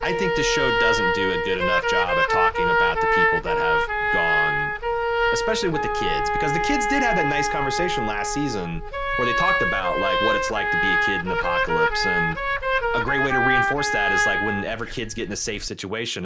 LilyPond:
\new Staff \with { instrumentName = "oboe" } { \time 4/4 \tempo 4 = 131 ais'2.~ ais'8 c''8 | ais'8 c''8 a'8 ais'4 a'4 ais'8~ | ais'8 gis'2 ais'4.~ | ais'8 gis'2.~ gis'8~ |
gis'2.~ gis'8 cis''8~ | cis''4. c''4. gis'4~ | gis'8 ais'8 c''8 ais'8 gis'4 cis''8 c''8 | ais'8 gis'8 g'4 gis'2 | }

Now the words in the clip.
I think the show doesn't do a good enough job of talking about the people that have gone, especially with the kids, because the kids did have that nice conversation last season where they talked about like what it's like to be a kid in the apocalypse. And a great way to reinforce that is like whenever kids get in a safe situation